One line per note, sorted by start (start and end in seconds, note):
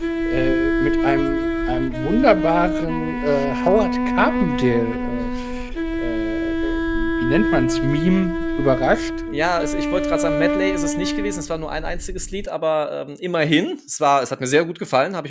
0.00 1.90 E4
1.92 2.87 D#4
2.87 5.72 B3
5.75 9.55 E4
9.55 11.45 D4